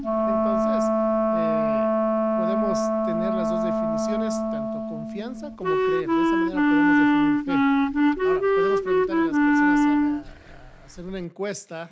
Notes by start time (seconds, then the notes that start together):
0.00 A3
5.61 F#4
6.03 E4
6.52 D4
7.44 C#4
7.91 D4
8.16 F#4
8.38 G4
8.82 F#4
9.07 E4
9.29 D4